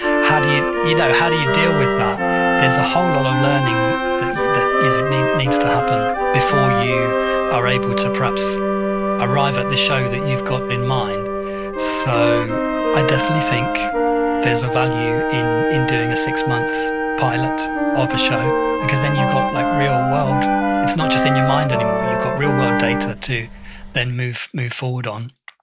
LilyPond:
<<
  \new Staff \with { instrumentName = "flute" } { \time 4/4 \tempo 4 = 83 d''2 e''4 f''4 | g''2~ g''8 dis''4 f''8~ | f''8 g''8 f''8 dis''4 d''4.~ | d''1~ |
d''16 c''8 d''8 dis''4 f''4.~ f''16~ | f''16 g''2.~ g''8.~ | g''2 gis''8 g''8 f''4 | g''8 f''8 dis''4 d''8 c''8 ais'4 | }
  \new Staff \with { instrumentName = "oboe" } { \time 4/4 a'4 ais'2 a'4 | c''2 d''4 c''8 b'8 | c''8 d''4 c''4 b'4.~ | b'1~ |
b'16 c''8 b'8 c''2 ais'8.~ | ais'1~ | ais'4 c''2. | b'4 g'4 a'4 g'4 | }
  \new Staff \with { instrumentName = "clarinet" } { \time 4/4 f'2 g'4 c'4~ | c'8 d'8 e'8 f'8 g'4. gis'8~ | gis'8 g'2.~ g'8~ | g'1~ |
g'8. f'8 dis'2 d'8.~ | d'16 dis'2.~ dis'8.~ | dis'2. d'8 c'8 | d'4 c'4 a4 d'4 | }
  \new Staff \with { instrumentName = "bassoon" } { \time 4/4 d'8 c'8 ais4 g4 f4 | c4 c'4 b8 c'8 dis'8 d'8 | c'8 b8 g8 c'4 g4.~ | g1~ |
g16 dis'8 d'8 c'8 ais8 gis4 ais8.~ | ais16 dis2.~ dis8. | dis'8 d'8 c'8 ais8 gis8 g8 gis4 | g4 c'4 fis4 g4 | }
>>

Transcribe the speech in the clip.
How do you, you know, how do you deal with that? There's a whole lot of learning that that you know need, needs to happen before you are able to perhaps arrive at the show that you've got in mind. So I definitely think there's a value in in doing a six month pilot of a show because then you've got like real world it's not just in your mind anymore. You've got real world data to then move move forward on